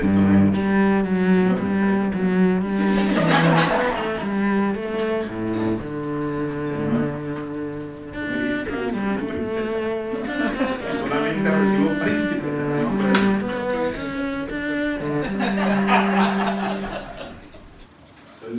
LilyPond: \new Staff \with { instrumentName = "cello" } { \time 4/4 \tempo 4 = 114 g,4 g4 fis4 g4 | fis4 g4 e4 b8 a8 | g4 a4 a,4 d4~ | d2.~ d8 d'8~ |
d'8 ais8 g8 a2 d'8 | c'8 ais8 a8 g4 d'4 d8~ | d8 g4 b4 cis'4 d'8~ | d'8 d8 g2. | }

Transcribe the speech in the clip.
esto no hay mucho. Señor, le prendo al diablo. Señor, tú me dijiste que yo soy tu princesa. Y solamente recibo príncipes en el nombre de Dios. Tengo que vivir en el castillo de Entonces